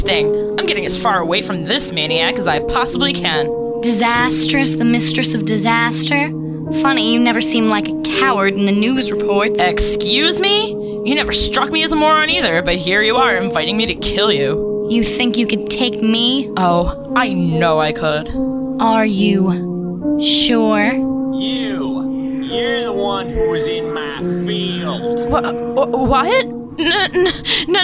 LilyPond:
\new Staff \with { instrumentName = "tuba" } { \time 4/4 \tempo 4 = 72 gis4 fis4. b8 ais8 f8 | ais4 dis2. | dis'4.~ dis'16 g4 gis4~ gis16~ | gis2~ gis8. cis'4 ais16~ |
ais8. gis2.~ gis16 | cis'8 c'8 ais4 c'4 f4 | d'4 c'2 ais4 | a4 f4 ais2 | }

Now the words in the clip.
thing. I'm getting as far away from this maniac as I possibly can. Disastrous, the mistress of disaster? Funny, you never seem like a coward in the news reports. Excuse me? You never struck me as a moron either, but here you are inviting me to kill you. You think you could take me? Oh, I know I could. Are you sure? You! You're the one who was in my field! What? What? No, no,